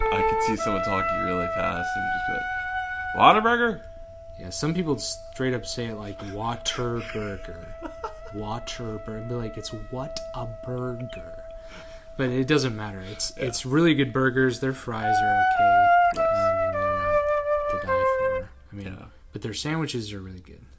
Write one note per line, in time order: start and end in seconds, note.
0.00 0.56 A4
0.57 1.72 E5
1.72 3.44 F#5
3.44 14.98 E5
15.01 15.56 F#5
15.56 16.14 F5
16.15 16.73 E5
16.73 17.87 D5
17.87 18.44 C5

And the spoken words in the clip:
I could see someone talking really fast and just be like, "Water burger." Yeah, some people straight up say it like Waterburger. Waterburger. Be like, it's what a burger. But it doesn't matter. It's Yeah. it's really good burgers. Their fries are okay. Nice. I mean, they're not to die for. I mean, yeah. but their sandwiches are really good.